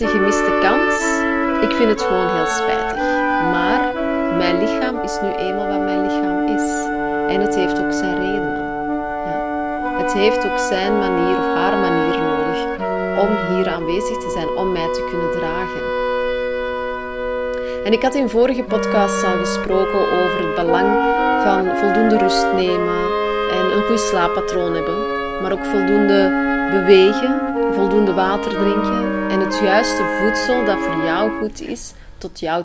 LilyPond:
<<
  \new Staff \with { instrumentName = "flute" } { \time 4/4 \tempo 4 = 61 d''4 e''4 fis''4 g''8 fis''8 | e''4 fis''2.~ | fis''1~ | fis''4 e''4 dis''2~ |
dis''1~ | dis''4 fis''4 f''4 dis''4~ | dis''4 f''2.~ | f''4 dis''8 cis''8 c''4 cis''4 | }
  \new Staff \with { instrumentName = "oboe" } { \time 4/4 a'4. b'8 cis''4 b'4~ | b'8 a'2.~ a'8~ | a'2 b'4 cis''4~ | cis''4 ais'4 b'2~ |
b'2. cis''4 | c''4 ais'4 gis'8 ais'8 c''4~ | c''4 cis''4 gis'2 | ais'2 gis'2 | }
  \new Staff \with { instrumentName = "clarinet" } { \time 4/4 fis'4 e'4 a'4 d'4 | e'4 d'2.~ | d'2. cis'4~ | cis'4 fis'2.~ |
fis'2. ais'4 | gis'4 cis'8 dis'8 f'8 g'8 gis'4~ | gis'2 cis'2~ | cis'4 dis'2 e'4 | }
  \new Staff \with { instrumentName = "bassoon" } { \time 4/4 d'4 cis'4 b8 a8 b4 | cis'4 d'2 d4~ | d4 d'4 b4 ais4~ | ais4 fis4 b2~ |
b2. g4 | gis4 ais8 c'8 cis'4 gis4~ | gis4 cis4 cis'4. c'8 | ais8 gis8 g4 gis4 cis4 | }
>>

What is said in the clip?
een gemiste kans? Ik vind het gewoon heel spijtig. Maar mijn lichaam is nu eenmaal wat mijn lichaam is. En het heeft ook zijn redenen. Ja. Het heeft ook zijn manier of haar manier nodig om hier aanwezig te zijn, om mij te kunnen dragen. En ik had in vorige podcasts al gesproken over het belang van voldoende rust nemen en een goed slaappatroon hebben, maar ook voldoende bewegen, voldoende water drinken en het juiste voedsel dat voor jou goed is, tot jou